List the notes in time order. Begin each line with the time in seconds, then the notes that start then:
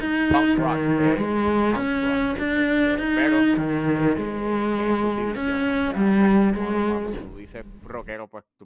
0.00 D#4
0.57 D#3
1.17 G#3
1.75 C#4
2.38 D4
2.98 D#4
3.57 D#3
4.16 G#3
5.35 C#4
5.95 G3
6.53 G#3